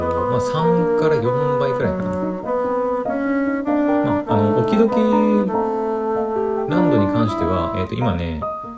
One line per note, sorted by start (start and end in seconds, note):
0.00 0.60 B3
0.62 1.23 A#3
1.23 1.81 B3
1.81 2.42 F#3
2.44 3.05 B3
3.07 3.64 C#4
3.64 4.24 D4
4.25 4.85 A3
4.85 5.46 B3
5.47 6.67 A3
6.67 7.26 D4
7.26 7.87 E4